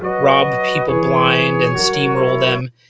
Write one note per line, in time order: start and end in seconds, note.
0.00 0.87 F#3
0.00 0.88 F#4
0.00 1.75 B4
0.00 0.88 D#5
0.87 1.74 E3
0.87 1.74 G#4
0.87 2.61 C#5
1.74 2.61 F#3
1.74 2.17 F#4
1.74 2.61 A#4
2.19 2.61 E4